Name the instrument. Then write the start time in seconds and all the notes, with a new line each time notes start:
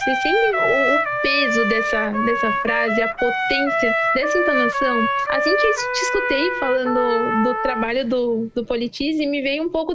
trumpet
0.00 G5
0.52 E5
1.05 D5
2.12 C#5
2.66 D5
2.86 E5
3.17 F#5
3.66 E5
4.22 D5
4.72 C#5
5.25 D5
5.76 B4
6.85 A4